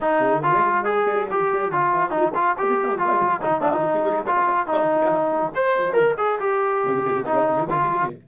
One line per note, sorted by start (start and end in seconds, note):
0.00 0.43 D#4
0.43 0.85 F4
0.85 1.27 G#4
1.30 1.72 G4
1.72 2.10 F4
2.10 2.32 D#4
2.35 2.56 F4
2.57 2.98 G4
2.98 3.40 F4
3.41 3.61 D#4
3.61 3.72 D4
3.72 4.25 D#4
4.26 4.67 F4
4.67 5.52 D#4
5.55 5.93 C5
5.93 6.14 A#4
6.17 6.39 G#4
6.39 7.24 G4
7.25 7.68 D#4
7.69 8.09 F4